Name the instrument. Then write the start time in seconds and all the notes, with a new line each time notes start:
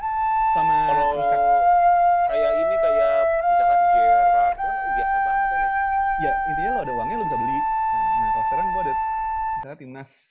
flute
0.00 A5
1.15 F5
2.27 E5
3.41 F5
4.56 G5
6.82 A5